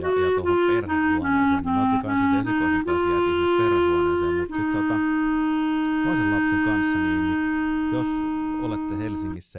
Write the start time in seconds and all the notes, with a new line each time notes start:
0.00 F#4
0.42 F4
0.85 D#4
1.20 C#4
1.62 C4
2.03 C#4
2.43 D#4
2.84 F4
4.49 D#4